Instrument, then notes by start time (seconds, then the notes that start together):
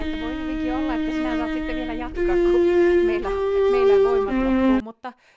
viola
0.00 D#4
2.15 F4
3.23 G4
4.28 C4